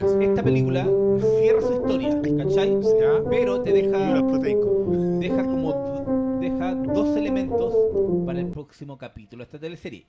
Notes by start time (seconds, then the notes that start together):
0.00 G3
0.43 C3
0.82 G3
1.21 A3
1.61 B3
1.83 C4
2.03 D4
2.22 D3
2.43 G3
2.82 A3
3.25 B3
3.66 G3
4.06 C4
4.44 G#3
4.64 G3
4.86 F3
5.28 C4
5.65 C#4
6.06 C4
6.87 D4
7.26 C4
7.50 A#3
7.69 A3
7.93 G3
8.07 F3